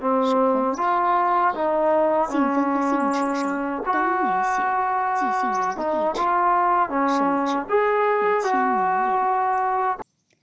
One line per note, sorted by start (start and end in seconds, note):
0.00 0.77 C4
0.77 1.54 F4
1.54 2.29 D#4
2.29 3.83 C#4
3.86 5.77 F#4
5.77 6.15 D#4
6.16 6.89 F4
6.89 7.66 C#4
7.69 8.43 G#4
8.43 9.97 F#4